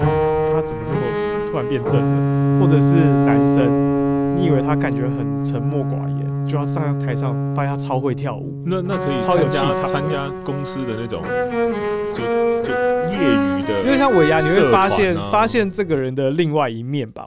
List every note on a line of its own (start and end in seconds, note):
0.00 0.93 D#3
0.93 1.87 G#3
1.88 8.90 C#3
8.90 11.25 F#3
11.26 11.50 B3
11.50 11.71 A#3
11.71 12.18 G#3
12.19 12.65 A#3
12.67 13.14 B3
13.15 13.62 C#4
13.62 13.84 D#4
13.84 14.05 E4
14.05 14.99 F#4